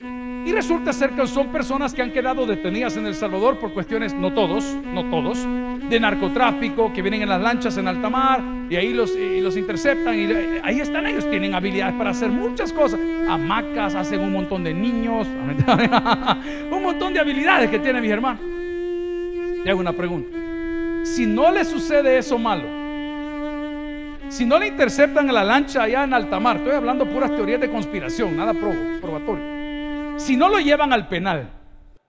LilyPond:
\new Staff \with { instrumentName = "viola" } { \time 4/4 \tempo 4 = 62 b2 dis'2 | cis'4 b4 cis'4 b4~ | b4 fis'4 e'4 d'4 | b4 e'4 d'4 c'4~ |
c'4 d'2 f'4~ | f'4 e'2 d'4~ | d'4 cis'2 d'4~ | d'4 e'4 d'2 | }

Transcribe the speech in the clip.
Y resulta ser que son personas que han quedado detenidas en El Salvador por cuestiones, no todos, no todos, de narcotráfico, que vienen en las lanchas en alta mar y ahí los, interceptan. Y ahí están ellos, tienen habilidades para hacer muchas cosas. Hamacas, hacen un montón de niños, un montón de habilidades que tienen mis hermanos. Te hago una pregunta. Si no le sucede eso malo, si no le interceptan en la lancha allá en alta mar, estoy hablando puras teorías de conspiración, nada probo, probatorio. Si no lo llevan al penal,